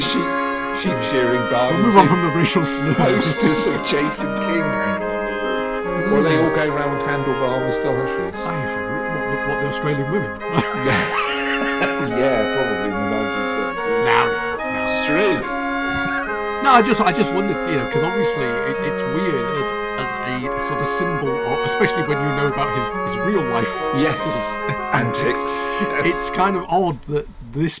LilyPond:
<<
  \new Staff \with { instrumentName = "oboe" } { \time 4/4 \tempo 4 = 72 cis''4 dis''2 f''4~ | f''4 dis''8 cis''8 c''4 cis''4 | ais'2 gis'2~ | gis'8 dis''4 f''4 fis''4 f''8~ |
f''8 fis''4 gis''4 f''4 dis''8~ | dis''8 f''2 dis''4.~ | dis''8 cis''4 fis''4 f''8 dis''8 cis''8 | dis''2 cis''2 | }
  \new Staff \with { instrumentName = "trumpet" } { \time 4/4 gis'4. ais'8 c''4 cis''4~ | cis''8 c''8 ais'4 gis'4. g'8 | gis'4 g'4 gis'2~ | gis'8 c''4 cis''4 dis''4 cis''8~ |
cis''4. dis''4 cis''4 c''8~ | c''8 cis''2. c''8~ | c''8 gis'4 cis''4. c''8 cis''8~ | cis''4 c''4 gis'2 | }
  \new Staff \with { instrumentName = "trombone" } { \time 4/4 f'4 dis'4 gis'2 | cis'4 dis'2 cis'8 dis'8 | f'4 dis'8 cis'8 c'2~ | c'8 gis'2.~ gis'8~ |
gis'8 ais'4 dis'4 f'8 fis'8 gis'8~ | gis'4. ais'2 gis'8 | fis'8 f'4 fis'4 gis'4. | ais'8 fis'8 dis'8 gis'16 fis'16 f'2 | }
  \new Staff \with { instrumentName = "bassoon" } { \time 4/4 cis'4 c'4 gis4 cis'8 c'8 | ais8 gis8 g4 gis8 c'8 f8 dis8 | cis4 dis4 gis2~ | gis4. cis'4 c'4 cis'8 |
c'8 ais4 c'4 cis'4 gis8~ | gis8 cis'8 c'8 ais8 gis8 fis4 gis8~ | gis8 cis4 ais4 gis4 fis8~ | fis8 dis8 gis4 cis2 | }
>>